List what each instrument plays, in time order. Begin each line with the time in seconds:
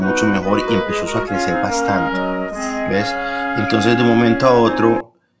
0.00 bassoon B2, clarinet D#4, oboe F#4, flute B4
0.41 bassoon B3, clarinet F#4, oboe B4, flute D#5
0.65 bassoon A#3
0.83 bassoon G#3, clarinet G#4
1.05 clarinet F#4, oboe A#4
1.26 bassoon C#4, clarinet F4, oboe G#4, flute F5
1.49 bassoon C4, clarinet D#4
1.67 bassoon A#3, clarinet C#4, oboe A#4
1.89 bassoon G#3
2.11 bassoon F#3, flute D#5
2.50 bassoon G#3, clarinet C4, oboe G#4
2.91 bassoon C#3, clarinet C#4, flute F5
4.20 bassoon C#4
4.40 flute F#5
4.61 bassoon C4, clarinet D#4, flute G#5